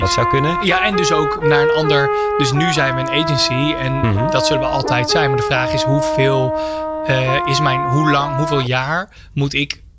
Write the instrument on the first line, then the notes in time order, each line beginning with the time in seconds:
trombone
0.00 F4
0.70 F#4
0.92 G#4
1.41 A#4
1.83 G#4
2.55 F#4
2.75 E4
4.14 D#4
4.85 D4
5.08 G#4
5.53 D#4
7.26 F4
8.20 E4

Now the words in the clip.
Dat zou kunnen. Ja, en dus ook naar een ander. Dus nu zijn we een agency en Mhm. dat zullen we altijd zijn. Maar de vraag is hoeveel eh, is mijn, hoe lang, hoeveel jaar moet ik